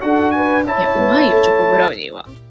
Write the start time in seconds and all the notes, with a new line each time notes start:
0.00 D4 F#4 A4 F#5
0.31 B4 G#5
0.64 C#4 E4 C#5 A5
0.97 B3
1.28 A3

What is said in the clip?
いや、うまいよ、チョコブラウニーは。